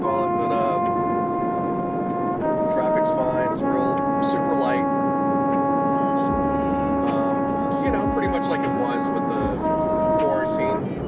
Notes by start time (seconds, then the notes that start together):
0.00 F4
2.39 D#4
3.57 C#4
9.60 D#4